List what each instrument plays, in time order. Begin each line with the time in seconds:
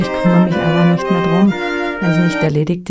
0.00 cello C4, horn D#4, trumpet G4, violin C5
0.24 trumpet A4
0.50 horn F4, trumpet B4, violin D5
0.97 horn G4, trumpet C5
1.05 violin D#5
1.47 cello D4, horn F4, trumpet A#4, violin F5
2.00 horn D#4, cello D#4, violin G5
2.28 horn D4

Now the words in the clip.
Ich kümmere mich einfach nicht mehr drum. Wenn es nicht erledigt